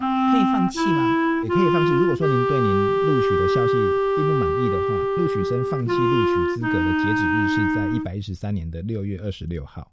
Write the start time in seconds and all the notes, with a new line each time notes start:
0.00 C4
0.74 E4
1.46 F4
2.19 G4
5.85 F4
6.59 D#4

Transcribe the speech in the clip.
可以放弃吗？也可以放弃。如果说您对您录取的校系并不满意的话，录取生放弃录取资格的截止日是在一百一十三年的六月二十六号。